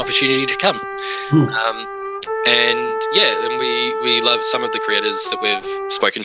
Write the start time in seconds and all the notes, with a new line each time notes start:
0.00 G4
2.26 A4
5.24 F#4
5.62 G4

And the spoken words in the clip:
opportunity to come. Hmm. Um, and yeah, and we we love some of the creators that we've spoken